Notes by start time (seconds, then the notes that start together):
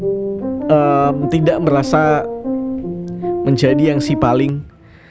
0.00 G3
0.41 C4
0.60 D4
0.80 E4
1.02 C4
1.21 F4
1.42 E4
1.62 D4
1.82 C4
2.03 A#3
2.43 C4
2.82 F3
3.22 F4
3.66 D4
4.07 D#4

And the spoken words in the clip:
um, tidak merasa menjadi yang si paling